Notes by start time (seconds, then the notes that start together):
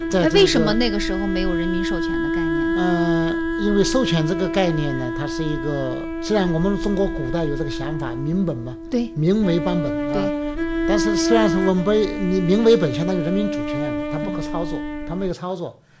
0.00 E4
9.42 D4
10.56 E4
11.75 D4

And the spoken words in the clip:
在这那为什么那个时候没有人民授权的概念？呃，因为授权这个概念呢，它是一个虽然我们中国古代有这个想法，民本嘛，对，民为邦本啊，对，但是虽然是文为你民为本，相当于人民主权一样的，它不可操作，它没有操作，